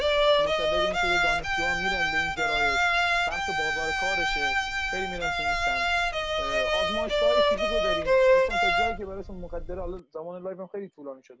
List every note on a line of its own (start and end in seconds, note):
0.00 0.46 D5
0.46 0.93 D#5
0.93 1.40 F5
1.43 2.36 G5
2.36 3.30 F5
3.30 5.19 G5
5.20 6.12 F5
6.12 7.07 D#5
7.09 7.56 D5
7.57 8.04 D#5
8.05 8.50 C5
8.50 8.97 F5